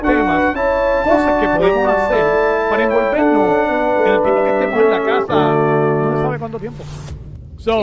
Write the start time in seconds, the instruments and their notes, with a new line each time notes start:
0.00 tuba D4, trombone F#4, horn A4, trumpet F#5
0.27 horn B4
0.52 tuba C#4, trombone E4, horn C#5, trumpet A5
1.06 tuba D4, trombone F#4, horn D5
1.58 tuba G3, trombone G4, trumpet A#5
1.83 trombone F#4, trumpet A5
2.11 tuba A3, trombone E4
2.69 horn C#5
2.89 trumpet G5
3.15 trombone D4, tuba D4, horn A4, trumpet F#5
3.46 tuba C#4
3.68 tuba B3, horn B4
3.96 tuba A3
4.23 tuba G3, trumpet E5
4.73 tuba A3, trombone C#4, horn A4
5.03 horn G4
5.27 tuba D3, trombone A3, horn F#4, trumpet D5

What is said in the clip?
temas, cosas que podemos hacer para envolvernos en el tiempo que estemos en la casa, no se sabe cuánto tiempo. So,